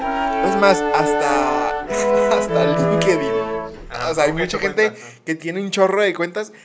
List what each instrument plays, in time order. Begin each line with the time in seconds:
0.00 cello C#4, trombone E4, violin A#4, flute G5
0.30 violin A4
0.61 cello D4, trombone D4, flute F#5
1.86 cello G#3, trombone B3, violin B4, flute E5
2.47 cello E3, trombone E4, violin A4, flute D5
2.76 violin G#4
3.07 cello A3, violin A4, flute C#5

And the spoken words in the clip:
Es más, hasta, hasta LinkedIn. Ajá, o sea, hay mucha gente cuenta, que tiene un chorro de cuentas.